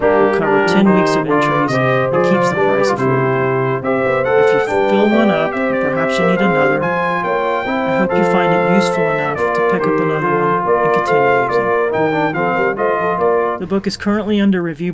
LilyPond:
<<
  \new Staff \with { instrumentName = "trumpet" } { \time 4/4 \tempo 4 = 141 g'4 ais'4 c''4 d''4 | dis''4 d''2 c''4~ | c''4 e''4 fis''4 g''4~ | g''4 e''8 d''8 e''4 f''4 |
gis''4 g''2 f''4~ | f''4 e''4 d''4 c''4~ | c''4 d''4 f''4 d''4 | g''4 f''4 dis''4 d''4 | }
  \new Staff \with { instrumentName = "horn" } { \time 4/4 d'4 g'2 a'8 b'8 | c''2 b'4 g'4~ | g'4 c''2 b'4 | d''4 c''2.~ |
c''4 cis''4 c''2~ | c''2 ais'2 | a'4 ais'4 c''4 ais'4~ | ais'4 a'8 ais'8 c''8 a'8 ais'4 | }
  \new Staff \with { instrumentName = "trombone" } { \time 4/4 ais4 d'4 dis'4 f'4 | g'4 gis'8 f'8 d'8 g'16 f'16 e'4~ | e'4 g'4 a'4 d'4 | g'2. c'4 |
f'2 e'4 a'4~ | a'2 f'4 g'4 | f'1 | dis'8 d'8 c'4 f'2 | }
  \new Staff \with { instrumentName = "tuba" } { \time 4/4 g4. f8 dis4 d4 | c4 f4 g4 c4~ | c4 c'8 b8 a4 g4 | b4 c'4. ais8 gis8 g8 |
f4 ais4 c'4 f4~ | f4 a4 ais4 dis4 | f4 ais4 a4 ais4 | dis4 f8 g8 a8 f8 ais4 | }
>>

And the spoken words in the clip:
will cover 10 weeks of entries, and keeps the price affordable. If you fill one up and perhaps you need another, I hope you find it useful enough to pick up another one and continue using. The book is currently under review